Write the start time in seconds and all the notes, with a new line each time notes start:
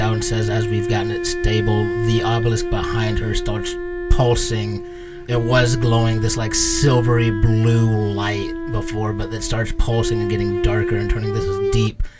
0.00 F4
5.28 E4
9.88 F4
11.22 G4